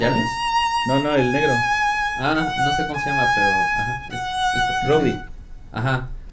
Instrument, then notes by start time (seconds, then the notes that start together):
violin
0.00 A#5
1.17 G#5
2.35 F#5
2.93 G#5
4.09 F#5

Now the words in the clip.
¿Jarvis? No, no, el negro. Ah, no sé cómo se llama, pero, ajá, es, es porque... negro. Ajá,